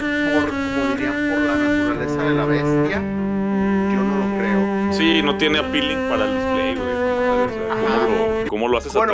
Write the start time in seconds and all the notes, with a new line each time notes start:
0.00 D4
0.49 C#4
0.99 D4
1.94 D3
2.91 G3
5.59 C4
6.76 B3
7.49 A3